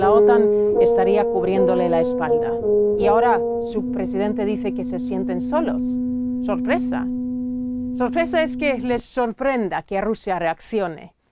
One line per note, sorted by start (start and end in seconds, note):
0.00 0.74 G#3
0.74 1.49 A#3
1.53 2.27 B3
2.27 2.61 A#3
2.61 2.99 G#3
3.00 3.75 A#3
3.75 9.00 B3